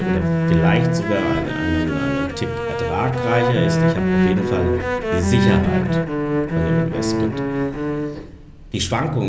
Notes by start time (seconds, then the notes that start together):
0.00 F#3
0.19 E3
1.02 E4
1.47 D#4
1.88 C#4
2.29 A#3
3.13 B3
3.55 E3
3.96 F#3
4.39 B2
4.81 B3
5.02 A3
5.22 G3
5.65 F#3
5.86 E3
6.06 D3
6.50 E3
6.91 A2
7.31 C#3
7.74 D3